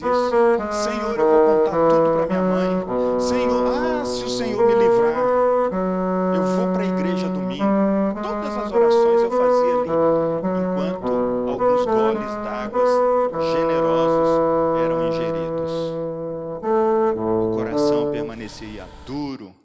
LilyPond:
\new Staff \with { instrumentName = "bassoon" } { \time 4/4 \tempo 4 = 105 b8 ais8 gis4 dis4 e4 | fis4 b,2. | ais4 b4 fis2~ | fis4~ fis16 g4 gis4 ais8.~ |
ais16 b4 e4 fis4 b,8.~ | b,16 b8 a8 gis4 b4 e8.~ | e1~ | e4 a4 a,4 d4 | }